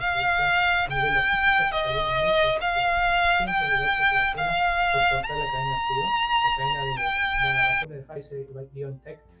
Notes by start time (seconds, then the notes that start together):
0.00 F5
0.90 G5
1.71 D#5
2.60 F5
3.46 G5
4.37 F5
5.23 A#5
6.96 G5